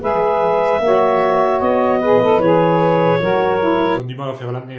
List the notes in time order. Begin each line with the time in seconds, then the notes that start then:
0.00 G#3 G#4 B4 E5
0.79 A#3 F#4 C#5
1.60 B3 D#5
1.99 G#4 B4
2.21 A4
2.38 E3 G#4 C#5
3.20 F#3 F#4 A#4
3.59 E4